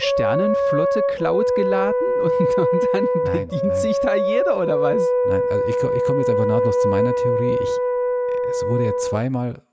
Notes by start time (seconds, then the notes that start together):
0.00 C#5
1.17 B4
3.49 C#5
4.61 B4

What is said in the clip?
Sternenflotte Cloud geladen und, und dann nein, bedient nein. sich da jeder oder was? Nein, also ich, ich komme jetzt einfach nahtlos zu meiner Theorie. Ich, es wurde ja zweimal,